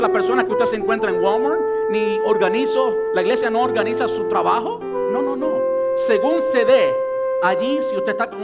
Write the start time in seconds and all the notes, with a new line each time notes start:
0.01 F#4
0.49 B4
0.79 G4
0.98 A4
4.91 B4
5.39 C5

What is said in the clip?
las personas que usted se encuentra en Walmart, ni organizo, la iglesia no organiza su trabajo. No, no, no. Según se dé, allí si usted está con